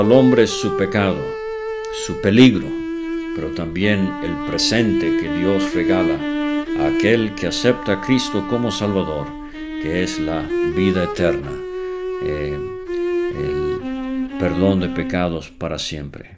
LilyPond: \new Staff \with { instrumentName = "viola" } { \time 4/4 \tempo 4 = 126 a'4 g'4 a'2~ | a'4 e'2. | d'2 e'4 d'4 | e'4 d'4 e'4 d'4~ |
d'1 | dis'2 f'8 fis'8 gis'8 f'8 | fis'2. f'4 | fis'4 c'4 cis'4 c'4 | }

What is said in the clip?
al hombre su pecado, su peligro, pero también el presente que Dios regala a aquel que acepta a Cristo como Salvador, que es la vida eterna, eh, el perdón de pecados para siempre.